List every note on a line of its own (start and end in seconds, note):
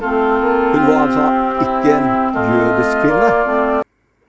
0.00 0.41 A3
0.00 3.07 C4
0.00 1.54 F4
0.00 0.76 A4
0.41 0.79 A#3
0.76 2.33 C4
0.76 2.30 G4
1.55 2.32 E4
2.32 3.07 A3
2.32 3.83 F4
2.32 3.08 D#5
3.07 3.45 A#3
3.07 3.83 D5
3.45 3.83 A3
3.45 3.83 C4